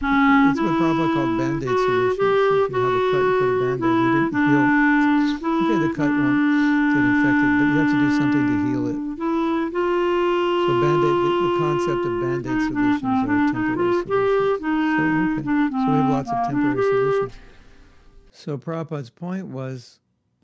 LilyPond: \new Staff \with { instrumentName = "clarinet" } { \time 4/4 \tempo 4 = 111 cis'4 e'2 fis'4 | g'4 fis'2 e'4 | d'2 e'4 d'4~ | d'1~ |
d'4 e'4 f'2~ | f'2. dis'8 d'8 | c'8 d'8 dis'8 f'8 g'4 dis'4~ | dis'8 d'8 c'4 ais8 d'8 g'4 | }